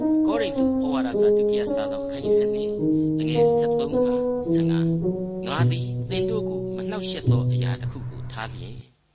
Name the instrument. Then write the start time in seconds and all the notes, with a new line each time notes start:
tuba
0.00 D#4
0.28 C#4
0.55 C4
1.13 G#3
1.66 C#4
2.23 G#3
2.78 D#3
3.34 A#3
3.92 B3
4.45 E3
5.02 F#3
5.57 B2
6.10 F#3
7.26 B2